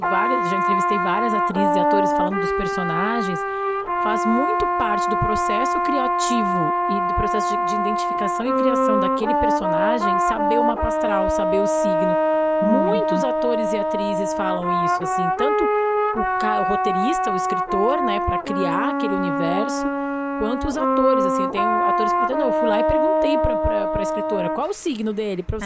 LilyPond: \new Staff \with { instrumentName = "trombone" } { \time 4/4 \tempo 4 = 78 f'2 d'4 g'4~ | g'4 f'2.~ | f'2. c'4 | d'8 dis'8 f'8 d'8 dis'2~ |
dis'2. f'8 fis'8 | gis'4 fis'2 f'4 | cis'2. c'4 | f'4 dis'2. | }